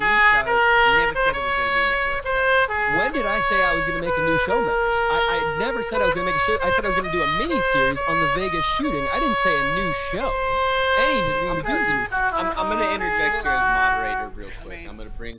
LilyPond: \new Staff \with { instrumentName = "oboe" } { \time 4/4 \tempo 4 = 134 gis'4 ais'4. c''8 cis''4~ | cis''4 c''4 gis'4 cis''4~ | cis''4 b'4 ais'2~ | ais'4~ ais'16 b'8 cis''4 c''8 cis''8 dis''16~ |
dis''8. c''4 cis''4 dis''4 cis''16~ | cis''2~ cis''8. c''4~ c''16~ | c''2 gis'4 fis'8 e'8 | dis'4 gis'4 fis'2 | }